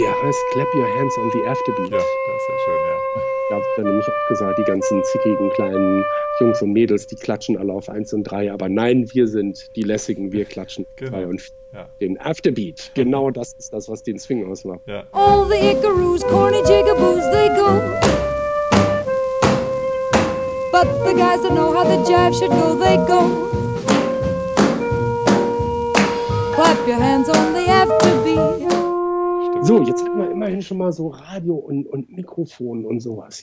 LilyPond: \new Staff \with { instrumentName = "saxophone" } { \time 4/4 \tempo 4 = 63 b'2 c''2 | d''4 c''4 d''4 c''4~ | c''1~ | c''1~ |
c''4 b'4 f''8 e''8 d''4 | c''2 ais'2~ | ais'4 c''4 ais'2~ | ais'4 a'4 f'2 | }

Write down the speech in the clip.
der heißt Clap Your Hands on the Afterbeat. Ja, das ist ja schön, ja. Da wird dann nämlich auch gesagt, die ganzen zickigen kleinen Jungs und Mädels, die klatschen alle auf 1 und 3. Aber nein, wir sind die lässigen, wir klatschen auf Genau. 2 und 4. Ja, Den Afterbeat. Genau das ist das, was den Swing ausmacht. ja. All the Icaroos, corny jigaboos, they go. But the guys that know how the jive should go, they go. Clap your hands on the afterbeat. Stimmt. So, jetzt hatten wir immerhin schon mal so Radio und, und Mikrofon und sowas.